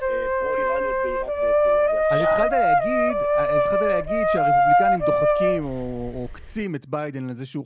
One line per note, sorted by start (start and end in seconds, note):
0.00 1.25 C5
1.26 1.87 D5
1.87 2.49 D#5
2.49 2.80 F5
2.80 3.09 D#5
3.09 4.03 D5
4.06 4.36 D#5
4.36 4.99 F5
4.99 5.62 D5